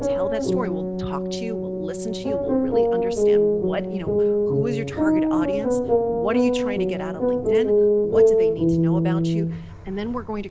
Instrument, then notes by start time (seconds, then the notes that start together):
tuba
0.00 C#4
0.46 F#3
2.25 C#4
2.48 C4
2.71 A#3
3.16 G#3
3.60 F#3
4.06 G#3
4.49 C#3
4.97 D#4
5.42 C#4
5.63 B3
5.88 A#3
6.32 B3
6.75 F#3
7.19 B3
7.44 A3
7.64 G#3
8.11 A3
8.58 E3